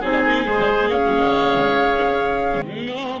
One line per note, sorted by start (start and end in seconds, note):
0.00 0.45 C4
0.00 0.44 D#4
0.00 0.44 G#4
0.00 0.90 G#5
0.44 0.90 G#3
0.44 2.62 G#4
0.44 0.89 C5
0.89 2.62 C#4
0.89 2.62 C#5
0.89 2.62 F5